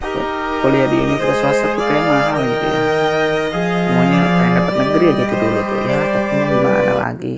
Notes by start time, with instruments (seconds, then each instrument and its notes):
0.00 cello D#4, trombone G4, violin A#4 D#5
1.18 cello G#3, trombone G#4, violin C5
1.77 violin D5 F5
2.32 cello D#3, trombone A#4, violin D#5 G5
3.51 cello F3, trombone G#4, violin F5
4.12 violin D5
4.68 cello G3, trombone G4, violin D#5
5.31 violin C5
5.88 violin D5
6.48 violin B4
6.76 trombone F4